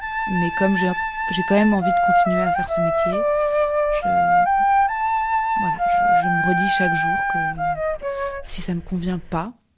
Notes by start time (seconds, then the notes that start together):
0.00 A5
1.80 F5
2.24 E5
2.44 F5
2.54 G5
2.68 E5
3.12 D5
4.01 F5
4.45 G5
4.87 A5
5.78 F5
6.21 G5
7.57 F5
7.75 D#5
8.01 C#5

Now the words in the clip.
mais comme j'ai quand même envie de continuer à faire ce métier, je voilà, je, je me redis chaque jour que si ça me convient pas,